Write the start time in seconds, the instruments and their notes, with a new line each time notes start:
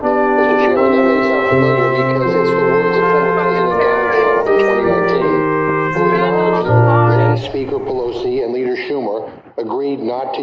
0.00 tuba B3, trombone D4, horn G4, trumpet D5
0.75 trombone C4, tuba C4, trumpet E5
1.50 tuba C3
2.21 tuba F3, horn A4, trumpet C5
3.01 trombone F4
3.70 tuba A#3, horn A#4, trumpet D5
4.10 tuba A3
4.44 tuba G3, trombone G4, trumpet D#5
4.83 tuba F3, trumpet D5
5.20 tuba D#3, trumpet C5
5.92 tuba F3, trombone F4, horn A4
6.31 trombone D#4
6.64 tuba A#2, trombone D4, horn F4, trumpet A#4